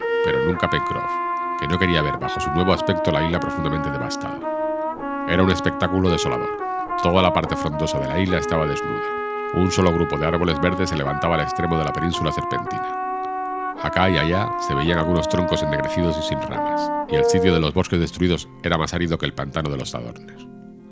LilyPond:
\new Staff \with { instrumentName = "trombone" } { \time 4/4 \tempo 4 = 109 ais'4 f'2. | fis'4 dis'4 cis'2 | dis'4 cis'2 gis'4 | fis'8 f'8 dis'8 cis'8 dis'4 gis'4~ |
gis'2. cis'4 | fis'2 f'4 fis'4~ | fis'4 e'4 f'4 dis'4~ | dis'2 d'4 ais4 | }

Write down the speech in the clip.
pero nunca Pencroff, que no quería ver bajo su nuevo aspecto la isla profundamente devastada. Era un espectáculo desolador. Toda la parte frondosa de la isla estaba desnuda. Un solo grupo de árboles verdes se levantaba al extremo de la península serpentina. Acá y allá se veían algunos troncos ennegrecidos y sin ramas, y el sitio de los bosques destruidos era más árido que el pantano de los Adornes.